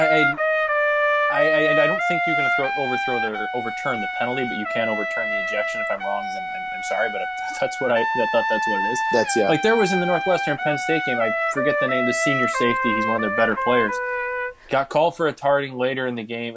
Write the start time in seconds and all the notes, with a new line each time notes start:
0.00 F5
0.36 D#5
0.68 D5
1.33 D#5
1.98 F5
2.63 G5
3.34 F#5
4.65 E5
5.99 F#5
7.95 A5
9.25 G5
10.57 F#5
11.20 E5
11.55 D5
11.88 E5
12.54 C5
13.18 D5
13.56 C5
13.88 B4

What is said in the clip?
I. I I, I, I don't think you can throw overthrow the overturn the penalty, but you can overturn the ejection. If I'm wrong, then I'm, I'm sorry, but that's what I, I thought that's what it is. That's yeah. Like there was in the Northwestern Penn State game, I forget the name, the senior safety. He's one of their better players. Got called for a targeting later in the game.